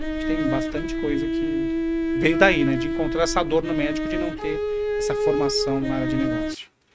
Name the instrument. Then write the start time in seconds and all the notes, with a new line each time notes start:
viola
0.00 D#4
0.74 E4
3.63 D#4
4.38 G#4
5.81 D#4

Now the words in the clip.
Tem bastante coisa que veio daí, né? De encontrar essa dor no médico de não ter essa formação na área de negócio.